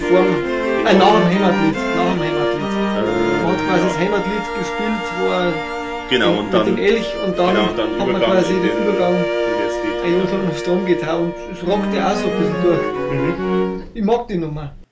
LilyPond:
<<
  \new Staff \with { instrumentName = "violin" } { \time 4/4 \tempo 4 = 139 ais'4 c''4 d''4 dis''8 g''8 | f''8. dis''16 d''4 dis''4 f''4 | g''4 f''2.~ | f''1 |
d''4 dis''4 d''2~ | d''1~ | d''2. dis''4~ | dis''4 cis''4 b'4 ais'4 | }
  \new Staff \with { instrumentName = "violin" } { \time 4/4 f'4. g'8 a'4 ais'4 | c''4 ais'2.~ | ais'1~ | ais'1~ |
ais'4 c''4 ais'2~ | ais'1~ | ais'1 | gis'4. fis'4 f'8 fis'4 | }
  \new Staff \with { instrumentName = "viola" } { \time 4/4 d'4 c'4 f'4 dis'8 d'8 | c'4 f'4 g'4 f'4 | dis'4 d'2.~ | d'1 |
g'4 f'2.~ | f'1~ | f'2. dis'8 cis'8 | b8 ais8 gis4 cis'2 | }
  \new Staff \with { instrumentName = "cello" } { \time 4/4 ais4 a4 g8 f8 g4 | a4 ais4 g4 d4 | dis4 ais2.~ | ais1~ |
ais4 a4 ais2~ | ais1~ | ais2. g4 | gis8 fis8 f8 dis8 cis4 fis4 | }
>>